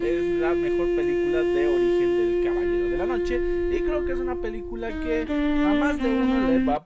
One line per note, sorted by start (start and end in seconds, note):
0.00 4.86 F4
4.88 5.25 D#4
5.28 5.98 D4
5.98 6.73 C4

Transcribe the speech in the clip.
es la mejor película de origen del Caballero de la Noche. Y creo que es una película que a más de uno le va a